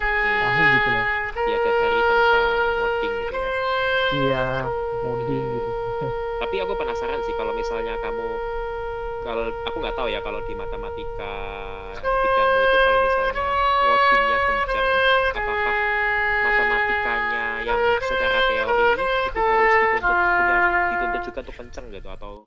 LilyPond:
\new Staff \with { instrumentName = "oboe" } { \time 4/4 \tempo 4 = 90 gis'2 ais'2~ | ais'4 c''2 ais'4~ | ais'1~ | ais'1~ |
ais'2 c''2 | cis''2 c''4 gis'4~ | gis'2~ gis'8 ais'8 c''4 | ais'8 c''8 a'4 f'2 | }